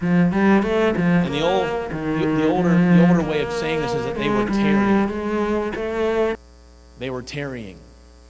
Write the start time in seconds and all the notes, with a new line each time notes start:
0.01 F3
0.32 G3
0.62 A3
0.96 F3
1.26 A#3
1.91 D#3
2.56 F3
3.20 A#3
4.15 G#3
4.49 G3
5.08 G#3
5.75 A3